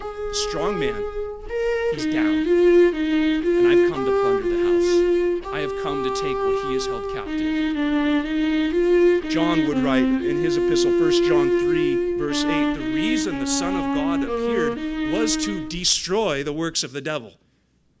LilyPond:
\new Staff \with { instrumentName = "viola" } { \time 4/4 \tempo 4 = 122 gis'2. ais'4 | dis'4 f'4 dis'4 f'4 | g'4 f'2 g'4~ | g'2~ g'8. dis'4 d'16~ |
d'8. dis'4 f'4 dis'4 c'16~ | c'8. f'2.~ f'16~ | f'4 d'4 dis'4 cis'4~ | cis'4 ais4 dis'2 | }